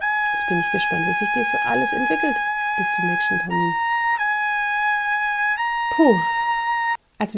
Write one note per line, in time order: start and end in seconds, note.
0.00 3.49 G#5
3.49 4.18 A#5
4.18 5.57 G#5
5.57 6.95 A#5